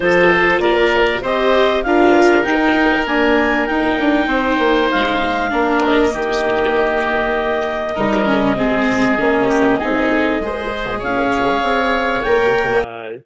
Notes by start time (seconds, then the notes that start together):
0.00 F3 F4 A4 C5
0.59 A#3 A#4 D5
1.22 C4 G4 C5 D#5
1.83 D4 F4 A#4 F5
2.43 D#4 G5
3.06 A#3 D4 G#5
3.66 D#4 G5
3.99 D4
4.26 C4 C5
4.58 A#3
4.91 G#3 F5
5.50 A#3 D4 A#4
5.84 D#5
6.11 D#3 A#3 G4
7.94 G3 D#4 A#4
8.25 C#4
8.55 G#3 C4 G#4
9.18 A#3 C#4
9.48 G4
9.78 C4 D#4 G#4
10.39 G#3 G#4 C5
10.98 C#4 C#5 F5
11.62 C4
12.23 A#3 A#4 G5